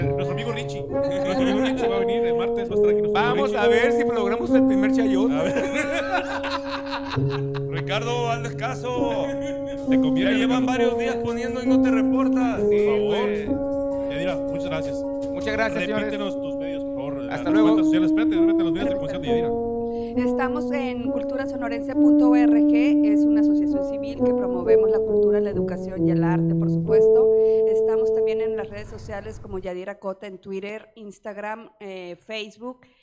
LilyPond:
\new Staff \with { instrumentName = "tuba" } { \time 4/4 \tempo 4 = 67 cis4 cis'8 c'8 ais4 gis4 | ais4 c'4 cis'2 | cis2 cis'4 c'4 | ais4 c'4 gis4 cis'4~ |
cis'2.~ cis'8 dis'8~ | dis'8 e'8 cis'8 ais4 b4 cis'8~ | cis'8 d'2 cis'8 b8 a8 | gis8 fis8 e4 a2 | }